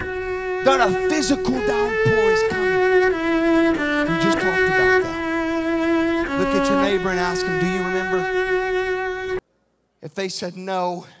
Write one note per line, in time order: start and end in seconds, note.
0.00 1.55 F#4
1.57 1.87 G#4
1.87 2.49 A4
2.49 3.11 F#4
3.11 3.73 E4
3.77 4.07 D4
4.07 4.38 E4
4.39 5.01 F#4
5.01 6.26 E4
6.27 6.88 C#4
6.88 9.38 F#4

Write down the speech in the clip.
that a physical downpour is coming. We just talked about that. Look at your neighbor and ask him, Do you remember? If they said no,